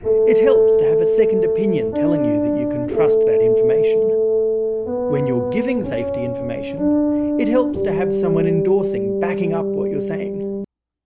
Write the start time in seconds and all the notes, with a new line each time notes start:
0.03 A3
1.92 D4
2.92 A3
4.86 B3
5.83 C#4
6.77 D4
7.74 G3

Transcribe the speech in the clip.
it helps to have a second opinion telling you that you can trust that information. When you're giving safety information, it helps to have someone endorsing, backing up what you're saying.